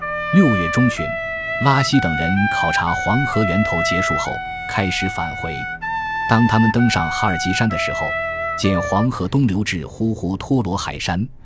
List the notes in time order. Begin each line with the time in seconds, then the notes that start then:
0.00 D5
0.96 E5
1.92 F#5
2.36 G5
2.86 F#5
3.32 E5
4.24 F#5
5.81 A5
6.77 F#5
7.69 E5
8.63 D5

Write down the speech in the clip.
六月中旬，拉希等人考察黄河源头结束后，开始返回。当他们登上哈尔吉山的时候，见黄河东流至呼呼托罗海山，